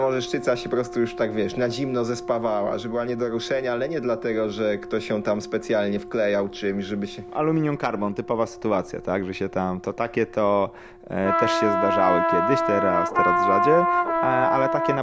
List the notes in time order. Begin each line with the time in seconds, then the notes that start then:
0.00 F4
11.24 E4
13.15 F4
14.06 E4